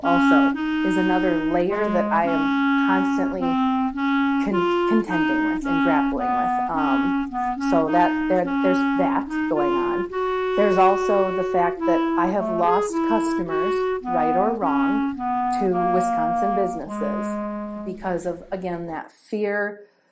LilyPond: \new Staff \with { instrumentName = "clarinet" } { \time 4/4 \tempo 4 = 107 cis'4 dis'2 gis4 | cis'2 c'4 cis'4 | f'4 dis'4 cis'4 b4 | cis'4 b8 cis'8 dis'4 cis'4~ |
cis'8 dis'8 f'4 fis'2~ | fis'4 e'4 a8 gis'8 e'4 | fis'4 b4 cis'4 b4 | ais2 gis2 | }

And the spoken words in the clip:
also is another layer that I am constantly con- contending with and grappling with. Um, so that there, there's that going on. There's also the fact that I have lost customers, right or wrong, to Wisconsin businesses because of again that fear